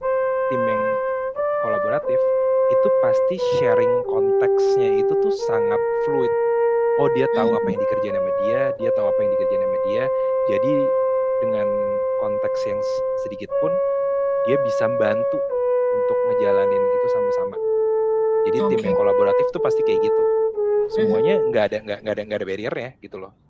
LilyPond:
\new Staff \with { instrumentName = "horn" } { \time 4/4 \tempo 4 = 89 c''2 d''4 c''4~ | c''4 b'4 g'2 | ais'2.~ ais'8 c''8 | cis''4 c''2.~ |
c''1 | cis''2. b'4~ | b'2 a'2 | b'4 a'4. gis'8 a'4 | }